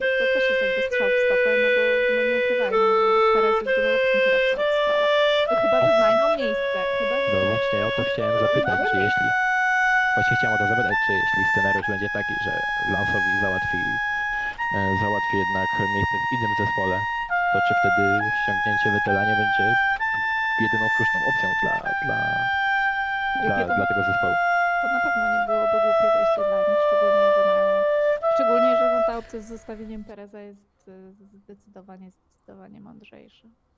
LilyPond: \new Staff \with { instrumentName = "clarinet" } { \time 4/4 \tempo 4 = 66 c''4 b'2 a'4 | c''4 d''4 e''4 cis''4~ | cis''4 d''8 fis''2~ fis''8 | a''4 gis''2. |
ais''2. f''4 | gis''4 g''4 a''2 | g''2 f''2 | e''4 d''2 e''4 | }